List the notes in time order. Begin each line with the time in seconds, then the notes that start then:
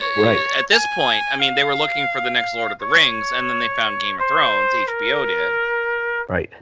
0.00 C#5
0.70 G#5
1.39 F5
2.80 C#5
4.19 C5
4.87 A#4